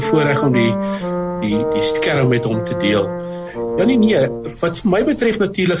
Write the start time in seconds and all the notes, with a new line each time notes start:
0.00 A3
0.51 G3
0.99 F3
1.48 D#3
2.50 F3
3.52 A#2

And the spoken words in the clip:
voorreg om die die die skerm met hom te deel. Janie, nee, wat vir my betref natuurlik